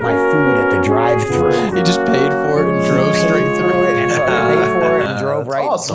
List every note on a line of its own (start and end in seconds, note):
0.00 0.43 A#3
0.00 1.27 C#4
0.00 1.27 F#4
0.00 0.85 A#4
0.44 0.86 B3
0.86 1.28 C#4
0.86 1.71 G#4
1.27 1.70 C#3
1.27 1.69 B3
1.27 1.70 F4
1.70 2.55 F#3
1.70 2.52 A#3
1.70 3.39 C#4
1.70 2.56 F#4
2.52 3.39 F3
2.52 4.21 G#3
2.52 5.06 C#5
3.39 4.23 C#3
3.39 4.22 F4
4.22 5.06 F#3
4.22 5.06 A3
4.22 5.06 F#4